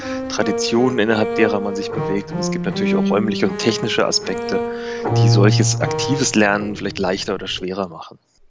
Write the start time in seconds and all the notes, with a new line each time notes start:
0.00 C4
0.38 A#3
0.77 G#3
1.12 A#3
1.96 D#3
2.32 F3
2.72 G3
3.48 G#3
4.27 A#3
5.08 A#2
5.82 D#3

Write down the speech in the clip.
Traditionen, innerhalb derer man sich bewegt. Und es gibt natürlich auch räumliche und technische Aspekte, die solches aktives Lernen vielleicht leichter oder schwerer machen.